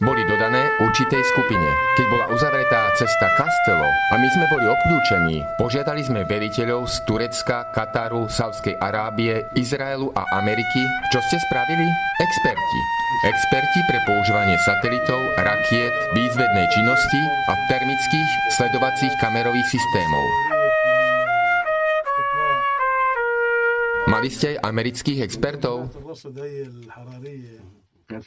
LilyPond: \new Staff \with { instrumentName = "trumpet" } { \time 4/4 \tempo 4 = 79 a'4. b'8 c''4 d''4 | e''8 f''8 g''4 f''4 e''4~ | e''1~ | e''4. fis''4 g''4. |
a''8 ais''4 g''4 f''4 dis''8~ | dis''4. f''4 g''4.~ | g''2 ais''4 dis''4 | f''8 dis''8 cis''4 c''8 ais'4. | }